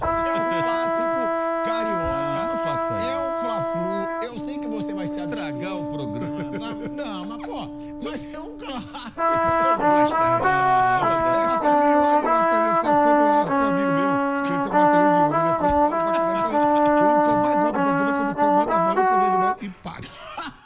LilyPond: \new Staff \with { instrumentName = "trombone" } { \time 4/4 \tempo 4 = 98 e'1~ | e'2. d'4~ | d'1~ | d'2. e'4 |
d'8 e'8 fis'4 e'4 d'4 | e'4 d'4 cis'2 | d'4 e'8 d'8 e'4 d'4~ | d'4 cis'4 d'8 e'8 fis'4 | }